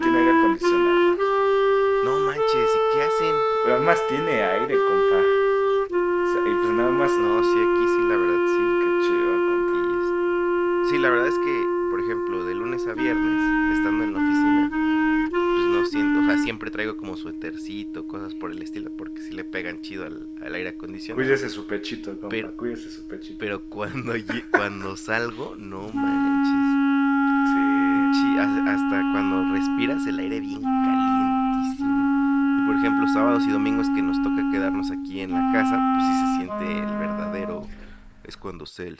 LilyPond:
\new Staff \with { instrumentName = "clarinet" } { \time 4/4 \tempo 4 = 51 e'8 f'8 g'4 a'2 | g'4 f'2.~ | f'2. dis'4 | d'8 dis'8 f'8 d'8 dis'2~ |
dis'1~ | dis'2 cis'2~ | cis'2 c'4 cis'4~ | cis'2 c'4 gis4 | }